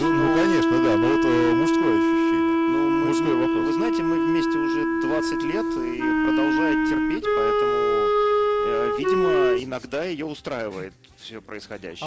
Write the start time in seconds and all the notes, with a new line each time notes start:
0.01 E4
5.98 D#4
7.22 G#4
9.01 F#4